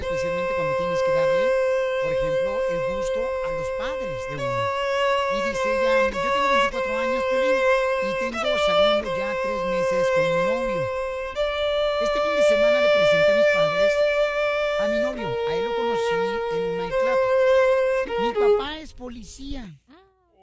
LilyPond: \new Staff \with { instrumentName = "violin" } { \time 4/4 \tempo 4 = 103 c''1~ | c''2.~ c''8 cis''8~ | cis''4. c''4 cis''4 c''8~ | c''2~ c''16 e''16 d''4 c''8~ |
c''2.~ c''8 d''8~ | d''1~ | d''2 ais'2~ | ais'4 c''2 ais'8 gis'8 | }